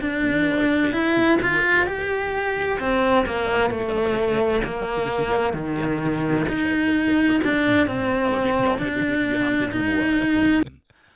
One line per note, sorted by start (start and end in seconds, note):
0.00 0.92 D4
0.92 1.38 E4
1.42 1.86 F4
1.86 2.79 G4
2.79 3.25 C4
3.26 3.70 A#3
3.70 4.62 A3
4.64 5.53 A#3
5.53 6.45 D#3
6.48 7.41 D#4
7.43 7.87 D4
7.87 8.78 C4
8.78 9.70 D4
9.71 10.63 D#4